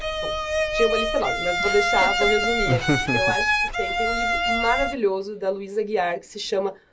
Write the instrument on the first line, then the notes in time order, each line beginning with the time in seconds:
violin
0.00 D#5
1.23 F5
2.80 F#5
3.07 G#5
3.73 F5